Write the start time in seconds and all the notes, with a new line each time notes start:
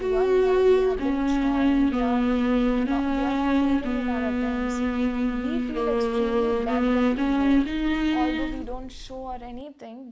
0.00 F#4
0.99 C#4
1.92 B3
2.86 C#4
3.84 B3
5.74 A#3
6.68 B3
7.17 C#4
7.65 D#4